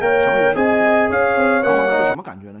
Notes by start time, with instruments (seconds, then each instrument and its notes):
0.00 tuba A#3, trombone A#4, horn C#5, trumpet G5
0.54 tuba C4, trombone G#4, horn D#5, trumpet G#5
1.09 tuba C#4, horn C#5, trumpet F5
1.36 tuba C4
1.62 tuba A#3, trombone C#4, trumpet F#5
1.89 trombone D#4